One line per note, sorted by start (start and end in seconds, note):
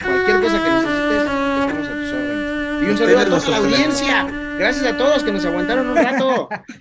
0.03 0.42 F#4
0.42 0.85 E4
0.85 1.26 D4
1.26 1.69 C#4
1.70 3.42 D4
3.43 4.29 C#4
4.29 6.01 D4